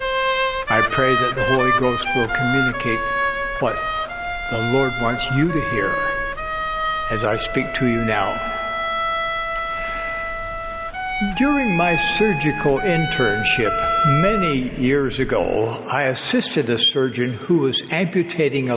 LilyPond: \new Staff \with { instrumentName = "oboe" } { \time 4/4 \tempo 4 = 132 c''4. d''8 dis''4 c''8 d''8 | dis''8 g''8 f''4 cis''2 | dis''4 f''2. | cis''2 dis''2 |
e''1~ | e''1 | fis''4 gis''2. | fis''2 e''2 | }